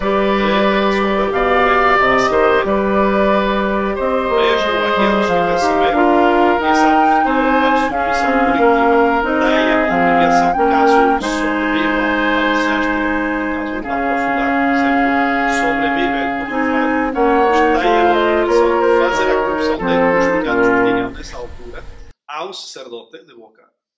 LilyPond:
<<
  \new Staff \with { instrumentName = "flute" } { \time 4/4 \tempo 4 = 91 d''2 f''4 dis''4 | d''2 dis''2 | f''2 g''4 gis''4 | f''2 dis''4 f''4 |
g''4 gis''2.~ | gis''4 f''2.~ | f''4 gis''4 fis''4 f''8 dis''8 | cis''8 c''8 cis''4 c''4 ais'4 | }
  \new Staff \with { instrumentName = "oboe" } { \time 4/4 b'2 d''4. c''8 | b'2 c''2~ | c''4 ais'2 c''4 | gis'4 ais'4. gis'4. |
ais'4 c''2.~ | c''4 gis'2.~ | gis'2 cis''4 c''4 | ais'2 a'4 f'4 | }
  \new Staff \with { instrumentName = "clarinet" } { \time 4/4 g'1~ | g'2. gis'4~ | gis'8 g'8 f'4 dis'2 | cis'2 dis'4 c'4 |
cis'4 dis'2.~ | dis'4 cis'2.~ | cis'4 dis'4 cis'8 dis'8 f'4~ | f'4 fis'8 dis'8 c'8 cis'16 dis'16 cis'4 | }
  \new Staff \with { instrumentName = "bassoon" } { \time 4/4 g2 b,4 c8 dis8 | g2 c'8 ais8 gis8 g8 | f8 dis'8 d'4 dis'4 c'4 | cis'8 c'8 ais4 c'4 f4 |
ais4 gis2.~ | gis4 cis2.~ | cis4 c'4 ais4 a4 | ais4 dis4 f4 ais,4 | }
>>